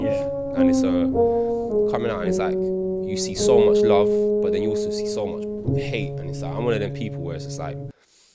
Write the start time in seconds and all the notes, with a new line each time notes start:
0.00 C#4
0.55 C4
1.14 A#3
1.69 G#3
2.23 F#3
3.38 G#3
5.67 C#3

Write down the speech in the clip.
Yeah. and it's a coming out and it's like you see so much love, but then you also see so much hate, and it's like I'm one of them people where it's just like